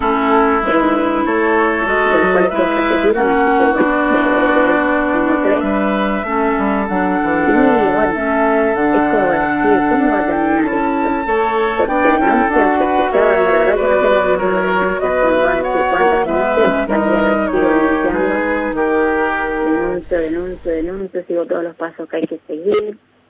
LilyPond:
<<
  \new Staff \with { instrumentName = "flute" } { \time 4/4 \tempo 4 = 96 a'4 b'4 cis''4 dis''4 | e''4 fis''4 d''2~ | d''4 e''2 fis''4~ | fis''4 e''4 fis''2~ |
fis''8 g''8 a''2 g''4 | fis''4 e''4 d''4 cis''4 | dis''8 e''8 fis''4 e''4 dis''4 | cis''4 b'4 ais'2 | }
  \new Staff \with { instrumentName = "oboe" } { \time 4/4 e'2 a'2 | b'4 fis'2.~ | fis'4 b'4 a'2~ | a'1~ |
a'2 cis''4 d''8 a'8~ | a'8 b'8 cis''4 b'4 ais'4 | b'4 cis''4 b'4 ais'4 | g'4 gis'4 g'2 | }
  \new Staff \with { instrumentName = "clarinet" } { \time 4/4 cis'4 e'2 fis'4 | e'4 cis'4 d'2~ | d'2 cis'4 d'4~ | d'4 cis'4 d'2~ |
d'4 e'4 a'4 d'8 e'8 | fis'1~ | fis'2 b8 cis'8 dis'4~ | dis'1 | }
  \new Staff \with { instrumentName = "bassoon" } { \time 4/4 a4 gis4 a4 gis8 fis8 | gis4 ais4 b2~ | b4 g4 a8 g8 fis8 e8 | d4 a4 d2 |
d'4 cis'4 a4 b8 cis'8 | d'4 ais4 b4 fis4 | b4. ais8 gis4 g4 | dis4 gis4 dis2 | }
>>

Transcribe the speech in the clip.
Eh, de los cuales todos fallecieron, así que bueno, de, de él tengo tres. Y bueno, es como decir, ¿cuándo va a terminar esto? Porque denuncias, yo escuchaba, no, la verdad que no tengo un número de denuncias que me puedan decir cuántas hice, porque al día de hoy sigo denunciando. Denuncio, denuncio, denuncio, sigo todos los pasos que hay que seguir.